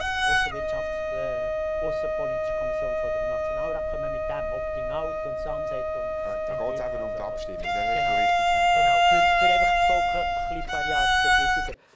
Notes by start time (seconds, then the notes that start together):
0.00 F#5
0.50 D#5
7.63 F5
10.67 F#5